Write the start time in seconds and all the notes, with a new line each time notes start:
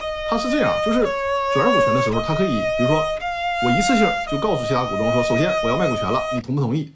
0.00 D#5
1.04 C#5
2.12 D#5
3.20 F5
4.26 D#5